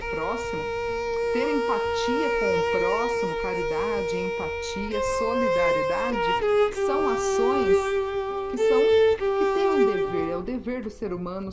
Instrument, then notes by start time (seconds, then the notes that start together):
violin
0.00 A#4
4.91 C5
6.11 A#4
6.41 G#4
6.75 G4
8.57 A4
9.19 G4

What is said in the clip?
próximo, ter empatia com o próximo, caridade, empatia, solidariedade, são ações que são que têm um dever, é o dever do ser humano